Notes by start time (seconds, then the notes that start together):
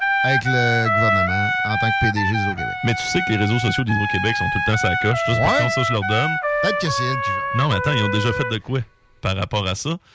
0.00 G5
0.44 F#5
0.84 E5
1.27 F#5
1.69 G5
2.15 A5
2.33 G5
2.57 F#5
3.86 G#5
4.72 F#5
5.12 E5
6.01 F#5
6.42 D5
6.85 C#5
7.70 B4